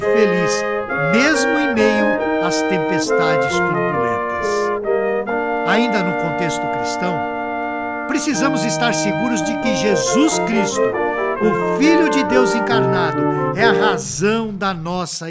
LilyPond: <<
  \new Staff \with { instrumentName = "trumpet" } { \time 4/4 \tempo 4 = 137 dis''2 f''4 g''4 | gis''4 g''2 f''4~ | f''8 dis''8 d''2 dis''4 | f''1~ |
f''2. g''4~ | g''2. f''4~ | f''8 dis''8 d''4 c''4 d''8 c''8 | ais'4 a'2 g'4 | }
  \new Staff \with { instrumentName = "horn" } { \time 4/4 c''2 cis''2 | c''4 ais'2 c''4 | ais'8 a'8 ais'2.~ | ais'1~ |
ais'1~ | ais'2 c''4. a'8 | ais'8 c''8 f'8 g'8 a'2 | g'2 fis'4 d'4 | }
  \new Staff \with { instrumentName = "trombone" } { \time 4/4 gis'2. ais'4 | dis'2. c'4 | f'2. ais4 | d'1~ |
d'2. dis'4~ | dis'2. f'8 dis'8 | d'8 c'8 d'8 e'8 f'8 dis'8 d'4~ | d'4 dis'4 d'8 c'8 ais4 | }
  \new Staff \with { instrumentName = "tuba" } { \time 4/4 gis2 cis'4 c'8 ais8 | c'8 d'8 dis'2 a4 | f4 ais4 gis4 g4 | ais1~ |
ais2. dis4~ | dis4 dis'8 d'8 c'8 ais8 a8 f8 | g8 a8 ais4 f4 fis4 | g4 c4 d4 g4 | }
>>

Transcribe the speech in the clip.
feliz, mesmo em meio às tempestades turbulentas. Ainda no contexto cristão, precisamos estar seguros de que Jesus Cristo, o Filho de Deus encarnado, é a razão da nossa